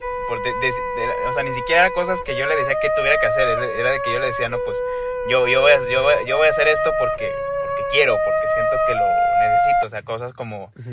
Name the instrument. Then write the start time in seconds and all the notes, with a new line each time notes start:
flute
0.00 B4
2.26 C#5
2.70 D#5
3.57 C#5
4.49 B4
6.26 D#5
7.17 C#5
8.06 D#5
8.94 F5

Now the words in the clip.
por de- de- de- o sea, ni siquiera eran cosas que yo le decía que tuviera que hacer, era de que yo le decía, no, pues yo yo voy a, yo voy, yo voy a hacer esto porque porque quiero, porque siento que lo necesito, o sea, cosas como